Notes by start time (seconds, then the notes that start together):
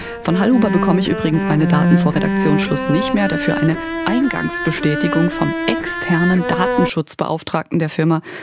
0.00 A#3
0.28 A3
0.51 G3
1.07 A3
1.33 G3
1.57 F3
2.13 G3
2.66 C4
3.17 D4
3.74 E4
4.24 F4
4.78 D4
5.30 E4
5.84 F4
6.37 B3